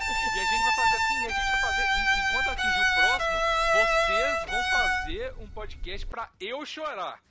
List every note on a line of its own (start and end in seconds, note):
0.00 1.27 A5
1.28 2.56 G5
2.58 3.19 F#5
3.19 4.47 E5
4.47 5.11 F#5